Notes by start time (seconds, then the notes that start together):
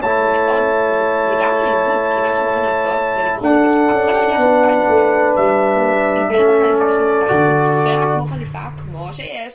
0.00 A3 E4 C#5 A5
3.40 D4 A4 F#5
3.90 C#4
4.36 B3 B4
4.87 A3
5.35 G3 E5
6.29 A3 C#4 A4
6.79 D5
7.28 D3 F#4